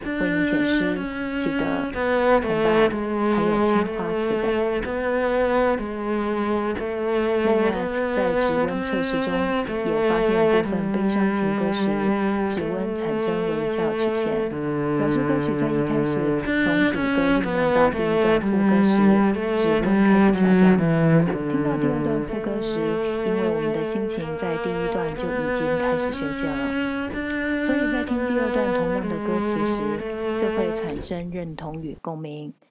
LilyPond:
\new Staff \with { instrumentName = "cello" } { \time 4/4 \tempo 4 = 62 d'4 cis'4 b8 a8 gis4 | a4 b4 gis4 a4 | b4 c'4 a4 g4~ | g4 a2 d4~ |
d4 d'8 cis'8 b8 a8 g4 | a8 g8 fis8 e8 d4 a4~ | a4 ais4 b4 cis'4 | d'4 b4 gis4 a4 | }